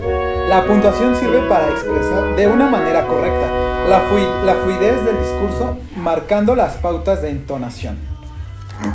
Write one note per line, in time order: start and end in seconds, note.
0.00 0.62 A#3
0.00 1.21 F#4
0.00 0.91 C#5
0.00 0.60 C#5
0.60 1.22 B3
0.60 1.21 D#5
0.91 1.52 B4
1.21 1.82 F#3
1.21 1.82 E4
1.21 1.81 C#5
1.53 1.83 A#4
1.81 2.39 G#3
1.81 2.42 D#4
1.81 2.41 B4
1.81 2.42 B4
2.39 3.00 A#3
2.39 2.72 C#4
2.39 3.03 C#5
2.39 2.73 F#5
2.72 5.75 F#4
2.72 3.06 E5
3.03 5.79 B3
3.03 5.75 B4
3.03 5.78 D#5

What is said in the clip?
La puntuación sirve para expresar de una manera correcta la, fui- la fluidez del discurso marcando las pautas de entonación.